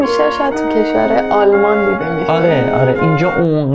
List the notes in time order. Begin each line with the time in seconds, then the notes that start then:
0.00 A#3 F4 A#4 C#5
0.50 D#4 F#5
1.00 C4 G#4
1.50 C#4 F5
1.99 A#3 A#4 F#5
2.46 C4 D#4 G#4
2.94 C#4 F4 F5
3.22 F#4 A#4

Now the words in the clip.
میشه شاید تو کشور آلمان دیده میشه. آره آره اینجا اون